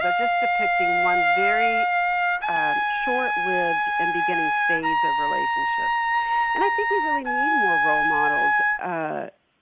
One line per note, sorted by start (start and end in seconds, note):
0.00 2.40 F5
2.41 4.81 G#5
4.82 7.22 A#5
7.24 8.80 G#5